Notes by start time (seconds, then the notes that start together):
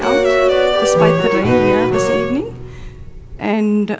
0.00 A#3 F#4 C#5 F#5
0.24 E5
0.48 B3 D5
0.72 G4 B4
0.95 E3 C#5
1.18 F#3 F#4 A#4
1.32 E4
1.43 B2 D#4 F#4 B4
1.89 F#3 A#3 C#5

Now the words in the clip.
out despite the rain here this evening. And